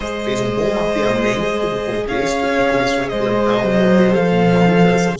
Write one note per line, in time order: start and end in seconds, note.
0.00 2.05 G#3
0.00 4.10 G#4
0.00 2.03 C5
0.00 2.06 D#5
2.07 3.10 C#4
2.07 3.10 C#5
2.07 3.08 F5
3.08 3.64 G#3
3.08 5.16 C5
3.08 4.12 D#5
3.64 4.15 F#3
4.10 5.16 F3
4.10 5.14 A4
4.10 5.16 F5